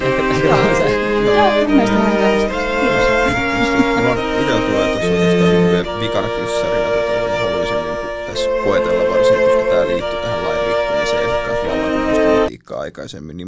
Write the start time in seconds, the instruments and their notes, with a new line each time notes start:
0.00 cello C4, viola D#4, violin G4 C5
0.40 cello A#3
0.81 cello G#3, violin G#4
1.25 violin D5
1.67 cello G3, violin A#4 D#5
2.48 cello A3, violin C5 F5
3.32 cello A#3, viola C#4, violin A#4
4.15 cello C4, viola D#4, violin D#5
4.98 cello F3, viola F4, violin A4
5.83 cello A#3, violin A#4 D5
8.32 cello A3, violin C5
9.98 cello A#3, violin A#4 D5
11.66 cello C4, viola D#4, violin D#5
12.10 violin A4